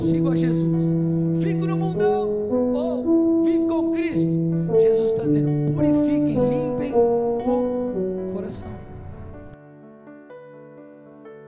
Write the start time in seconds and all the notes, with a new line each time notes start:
0.00 E3
1.94 G#3
2.49 B3
3.04 E4
4.12 E3
4.68 A3
5.22 D3
5.77 D4
6.34 B3
6.92 A#3
7.45 B3
7.93 F#3